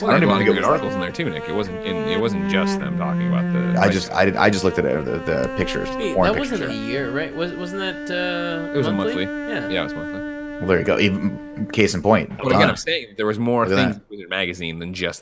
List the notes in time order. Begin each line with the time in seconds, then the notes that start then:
0.00 G3
0.56 C4
1.10 A#3
1.67 A3
2.23 G3
2.80 F3
3.96 A#3
5.07 C4
6.21 C#4
7.31 D4